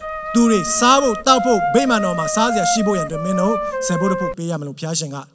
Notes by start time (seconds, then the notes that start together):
0.00 D#5
1.25 F5
1.85 D#5
2.47 F5
2.77 D#5
3.12 D5
3.71 C5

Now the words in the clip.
သူတွေစားဖို့တောက်ဖို့ဗိမာန်တော်မှာစားစရာရှိဖို့ရန်အတွက်မင်းတို့ဆယ်ဖို့တဖို့ပေးရမလို့ဘုရားရှင်က